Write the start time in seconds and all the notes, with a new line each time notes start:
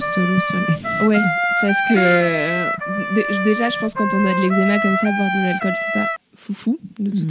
0.00 D5
0.83 E5
1.13 F5
1.68 G5
1.96 F5
2.21 E5
2.80 D5
3.95 C5
4.49 E5
5.04 G5
5.60 E5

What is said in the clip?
solo sur les. ouais parce que euh, dé- déjà je pense quand on a de l'eczéma comme ça boire de l'alcool c'est pas foufou de toute Mhm.